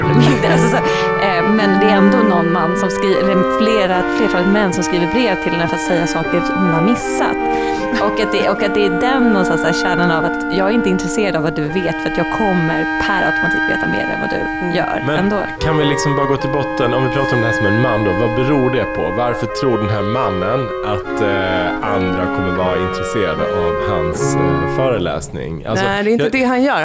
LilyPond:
<<
  \new Staff \with { instrumentName = "oboe" } { \time 4/4 \tempo 4 = 77 d''1 | dis''4 f''4 g''2~ | g''2~ g''8 f''4.~ | f''2. g''4~ |
g''1 | ais''4 gis''2.~ | gis''4 dis''2 f''4 | fis''8 f''8 dis''2 cis''4 | }
  \new Staff \with { instrumentName = "flute" } { \time 4/4 a'2 g'8 c''8 b'4 | c''4 ais'2. | d''4 g'4 c''4 ais'4~ | ais'1~ |
ais'1 | b'16 cis''8. c''2.~ | c''2. gis'4 | cis''2 c''4 gis'4 | }
  \new Staff \with { instrumentName = "clarinet" } { \time 4/4 fis'8 g'8 a'4 d'4 g'4~ | g'4 f'4 dis'2 | d'4 dis'2 d'4~ | d'2. dis'4~ |
dis'1 | g'4 dis'2.~ | dis'4 gis'4. fis'8 f'8 dis'8 | cis'4 ais'4 gis'8 fis'8 f'4 | }
  \new Staff \with { instrumentName = "double bass" } { \time 4/4 d8 e8 fis4 g2 | c'4 d'4 dis'4. d'8 | c'8 b8 c'8 ais8 gis4 ais4~ | ais2. dis'4~ |
dis'1 | dis4 gis2.~ | gis2. cis'8 c'8 | ais8 gis8 fis4 gis4 cis4 | }
>>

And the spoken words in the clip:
eller mindre. Alltså så, eh, men det är ändå någon man som skriver, eller flera, flertalet män som skriver brev till henne för att säga saker hon har missat. Och att det, och att det är den någonstans där kärnan av att jag är inte intresserad av vad du vet för att jag kommer per automatik veta mer än vad du gör Men ändå. kan vi liksom bara gå till botten, om vi pratar om det här som en man då, vad beror det på? Varför tror den här mannen att eh, andra kommer vara intresserade av hans eh, föreläsning? Alltså, Nej, det är inte jag, det han gör.